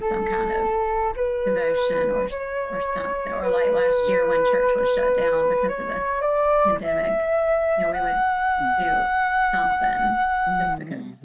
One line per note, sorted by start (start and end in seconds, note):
0.00 1.13 A4
1.16 2.29 B4
2.30 3.42 C#5
3.42 5.68 B4
5.68 6.21 C#5
6.21 6.77 D5
6.82 7.93 E5
7.93 10.76 F#5